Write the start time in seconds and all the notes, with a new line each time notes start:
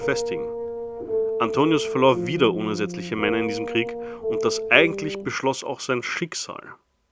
0.00 A#3
1.05 A3
2.11 F3
3.19 A#3
4.21 A3
4.73 G3